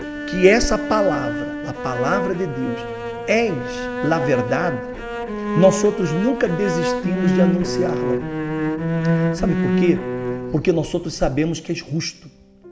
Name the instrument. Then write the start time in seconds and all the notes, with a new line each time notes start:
cello
0.00 D4
1.74 B3
2.34 A#3
3.46 B3
4.98 A#3
5.26 G#3
5.86 A#3
6.48 B3
7.02 F#3
7.64 B2
8.20 D#3
8.78 E3
9.37 F#3
9.98 B2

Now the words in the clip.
que essa palavra, a palavra de Deus, é a verdade, nós outros nunca desistimos de anunciá-la. Sabe por quê? Porque nós outros sabemos que é justo.